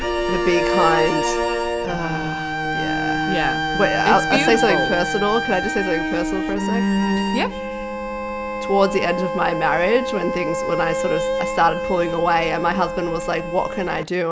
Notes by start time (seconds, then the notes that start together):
0.00 A#3 F4 D5 A#5
1.85 D#3 D#4 A#4 G5
5.64 D#4
6.56 G3 A#5
7.49 G#3 C5 G#5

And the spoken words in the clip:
the be kind uh yeah yeah Wait, I'll, I'll say something personal. Can I just say something personal for a sec? Yeah Towards the end of my marriage, when things, when I sort of started pulling away, and my husband was like, "What can I do?"